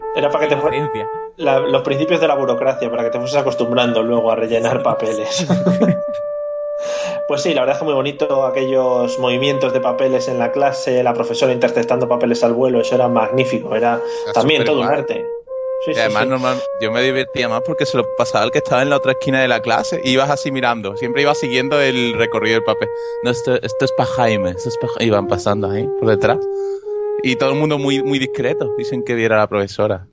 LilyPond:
\new Staff \with { instrumentName = "horn" } { \time 4/4 \tempo 4 = 66 a'4. b'8 cis''4 d''4~ | d''4 cis''4 d''2~ | d''4 c''2. | ais'2 c''4 ais'4~ |
ais'4 c''4 cis''4 c''4~ | c''2. ais'4~ | ais'2 c''4 ais'8 f'8 | g'4. gis'8 ais'8 g'8 gis'4 | }